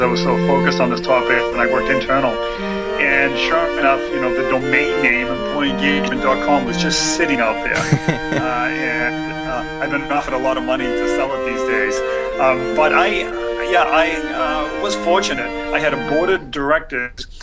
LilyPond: <<
  \new Staff \with { instrumentName = "violin" } { \time 4/4 \tempo 4 = 117 c''2 d''4 c''4 | d''4 dis''4 d''2 | c''4 f''4 d''4 dis''4 | f''4 g''4 f''4 g''4~ |
g''1~ | g''4 f''4 e''2 | f''2 d''4 g''4~ | g''4 f''2 g''4 | }
  \new Staff \with { instrumentName = "violin" } { \time 4/4 a'2 ais'4 c''4 | ais'1~ | ais'8 g'8 a'4 ais'2~ | ais'1~ |
ais'1~ | ais'4 b'4 c''2~ | c''2 ais'2 | c''2 ais'2 | }
  \new Staff \with { instrumentName = "viola" } { \time 4/4 f'1~ | f'4 g'4 f'2~ | f'2. ais4 | d'4 dis'4. d'8 dis'4~ |
dis'1~ | dis'4 f'4 g'2 | f'2. dis'4~ | dis'2 d'4 ais4 | }
  \new Staff \with { instrumentName = "cello" } { \time 4/4 f2 ais4 a4 | ais4 g8 a8 ais8 c'8 d'8 dis'8 | f'4 d'8 c'8 ais8 gis8 g4 | gis8 g8 f8 dis8 ais4 dis4~ |
dis1 | dis'4 d'4 c'4~ c'16 ais8. | a2 ais4 dis'8 d'8 | c'8 ais8 gis4 ais4 dis4 | }
>>